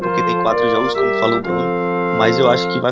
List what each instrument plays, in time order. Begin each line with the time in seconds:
0.00 tuba F3, trombone F4, horn A#4, trumpet C5
0.22 horn A4
0.49 tuba A#3, horn A#4, trumpet D5
0.94 tuba G3, trombone G4, trumpet E5
1.43 tuba F3, trombone C4, horn A4, trumpet F5